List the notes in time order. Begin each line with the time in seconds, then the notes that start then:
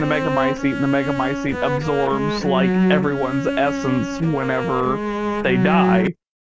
0.00 C4
0.57 C#4
1.52 B3
1.81 A#3
2.10 G#3
2.44 F#3
3.04 C#4
4.23 A#3
4.83 G#3
5.45 F#3